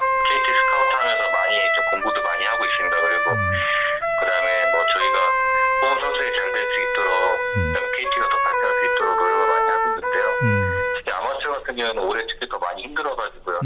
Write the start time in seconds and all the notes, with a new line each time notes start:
0.00 C5
0.98 E5
2.00 D5
4.00 E5
4.99 C5
6.00 B4
8.03 C#5
8.52 B4
9.00 A4
10.02 B4